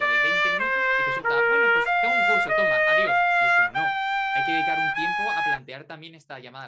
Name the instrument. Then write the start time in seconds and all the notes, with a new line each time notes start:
trumpet
0.00 D5
0.59 C5
1.23 A#4
1.85 F5
2.48 D#5
3.06 F5
3.74 G5
4.95 G#5